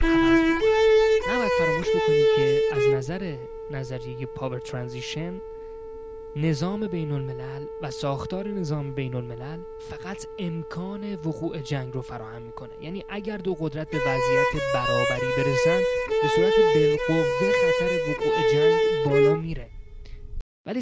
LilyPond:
\new Staff \with { instrumentName = "violin" } { \time 4/4 \tempo 4 = 99 e'4 a'4 b'4 a'4~ | a'8 gis'8 a'2.~ | a'1~ | a'1~ |
a'1~ | a'2. b'4 | cis''4 b'4. a'4. | b'2 a'4. gis'8 | }